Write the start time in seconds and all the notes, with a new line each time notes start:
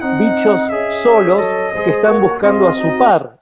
0.00 C4 D#4 D#5 F#5
0.69 C#4 G#4 E5
1.05 C#5
1.37 F#3 A4 D#5
1.72 G#3 G#4 C5
2.03 A#3 F#4 A#4 C#5
2.40 C4 F4 G#4 D#5
2.77 D#4 F#4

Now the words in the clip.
bichos solos que están buscando a su par